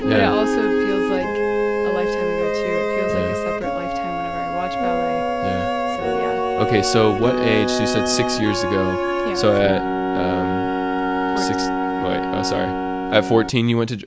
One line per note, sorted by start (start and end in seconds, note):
0.00 1.21 C4
0.00 1.20 D#4
0.00 1.20 G#4
0.00 2.40 G#5
1.20 3.62 G#3
1.20 6.00 G#4
1.20 3.61 C5
2.40 3.60 D#5
3.61 4.79 C#4
3.61 7.21 C#5
3.61 5.98 F5
4.79 5.99 B3
5.98 7.21 A#3
5.98 8.40 F#4
5.98 7.18 F#5
7.21 8.38 B3
7.21 8.42 D#5
7.21 9.31 G#5
8.38 9.58 C#4
8.38 9.62 F4
8.38 9.63 C#5
9.33 13.50 F#5
9.62 13.50 F#3
9.62 13.50 C#4
9.62 13.50 A#4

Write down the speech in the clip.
But Yeah. it also feels like a lifetime ago too. It feels like a separate lifetime whenever I watch ballet. Yeah. So yeah, Okay, so what age? So you said six years ago. yeah. So at um, Fourt- six. Wait. Oh, sorry. At fourteen, you went to.